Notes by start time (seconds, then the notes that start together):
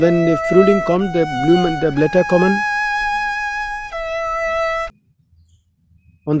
0.00 E5
0.98 F#5
1.95 G#5
3.91 E5